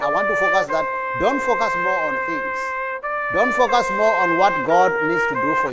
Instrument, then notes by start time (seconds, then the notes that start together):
trumpet
0.00 D5
0.69 C5
3.02 D5
3.68 C5
4.69 A#4
5.34 C5